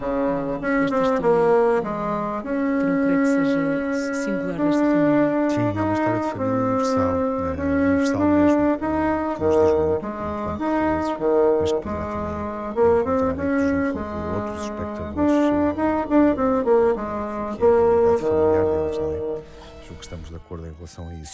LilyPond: \new Staff \with { instrumentName = "bassoon" } { \time 4/4 \tempo 4 = 99 cis4 cis'8 c'8 ais4 gis4 | cis'2.~ cis'8 d'8~ | d'4. dis'4 c'4.~ | c'8 cis'4 d'4 dis'4 dis8~ |
dis8 gis4 dis'4 dis4 gis8~ | gis4 ais8 c'8 cis'4 gis4~ | gis4 d'4 dis'8 d'8 c'8 ais8 | gis4 ais4 dis2 | }